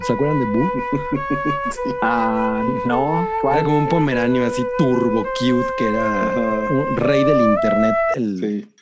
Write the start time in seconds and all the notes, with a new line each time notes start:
0.00 B4
1.15 C#5
1.75 B4
2.89 A4
4.09 B4
5.24 C5
7.00 D5
7.56 E5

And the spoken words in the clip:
¿Se acuerdan de Boo? Sí. Ah, no, ¿cuál? Era como un pomeranio así turbo cute que era un rey del internet. El, Sí.